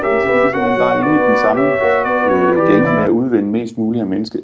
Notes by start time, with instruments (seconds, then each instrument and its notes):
0.00 tuba C#4, trombone G4, horn A#4, trumpet E5
0.25 tuba B3, horn B4
0.52 tuba A#3, trombone F#4, horn C#5, trumpet F#5
0.75 tuba F#3
1.02 tuba B3, horn B4, trumpet D5
1.53 trombone G4, horn C#5, trumpet E5
1.79 tuba A#3, trombone F#4
2.04 tuba B3, horn B4, trumpet D5
2.28 trumpet C#5
2.54 tuba E3, trombone G4, trumpet D5
2.85 trombone E4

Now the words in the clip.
Fordi så er vi ligesom bare inde i den samme øh, gænge med at udvinde mest muligt af mennesket.